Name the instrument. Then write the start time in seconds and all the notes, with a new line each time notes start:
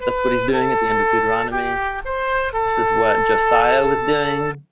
oboe
0.00 B4
0.52 A4
1.50 G4
2.05 C5
2.52 A4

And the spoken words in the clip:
that's what he's doing at the end of Deuteronomy. This is what Josiah was doing